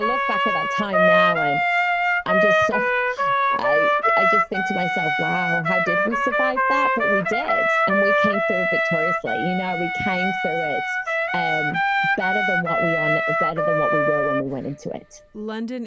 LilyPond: \new Staff \with { instrumentName = "trumpet" } { \time 4/4 \tempo 4 = 133 cis''2 dis''4 f''4~ | f''4 dis''4 b'4 cis''4 | d''4 e''4 fis''2~ | fis''8 e''8 d''8 cis''8 d''8 c''4 d''8 |
e''16 f''16 e''4 d''4 e''4.~ | e''8 fis''2.~ fis''8~ | fis''8 e''8 fis''4 g''4 fis''4 | e''2 d''2 | }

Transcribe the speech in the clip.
look back at that time now and I'm just so I I just think to myself, wow, how did we survive that? But we did, and we came through it victoriously. You know, we came through it um, better than what we are better than what we were when we went into it. London